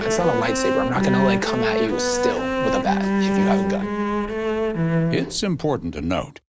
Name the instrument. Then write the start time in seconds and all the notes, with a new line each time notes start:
cello
0.00 A3
0.21 B3
0.45 C4
0.95 G3
1.42 A3
1.89 B3
2.37 C4
2.84 G3
3.81 G#3
4.29 A3
4.74 E3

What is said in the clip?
It's not a lightsaber. I'm not gonna like come at you still with a bat if you have a gun. It's important to note